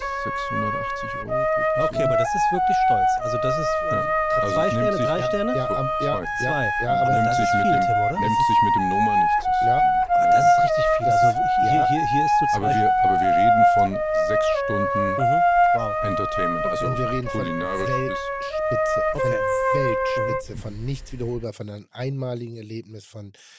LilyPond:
\new Staff \with { instrumentName = "flute" } { \time 4/4 \tempo 4 = 94 cis''2 dis''4 e''8 gis''8 | fis''4 dis''2.~ | dis''4.~ dis''16 gis''4 f''4~ f''16~ | f''8. ais''4 gis''4 fis''4 f''16~ |
f''8. dis''8 f''8 fis''4 gis''4 fis''16~ | fis''8. f''4 dis''4 cis''4 f''16~ | f''8. dis''2~ dis''16 cis''4~ | cis''4 dis''4 c''2 | }